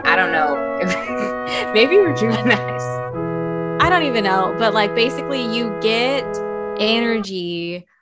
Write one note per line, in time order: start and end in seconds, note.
0.00 1.06 A#3
0.00 1.05 C#4
0.00 1.03 C#5
0.00 0.55 F#5
0.55 1.05 E5
1.05 2.05 B3
1.05 3.12 F#4
1.05 7.25 B4
1.05 3.12 D#5
2.05 3.09 B2
3.12 6.22 E3
3.12 7.25 G#4
3.12 7.25 E5
6.22 7.25 G#3